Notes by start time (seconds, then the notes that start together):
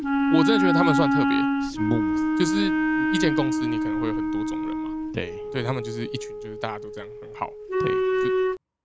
0.00 C#4
1.72 D#4
5.14 G#4
7.69 F#4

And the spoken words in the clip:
我真的觉得他们算特别，smooth，就是 一间公司你可能会有很多种人嘛，对。对他们就是一群，就是大家都这样很好，对，就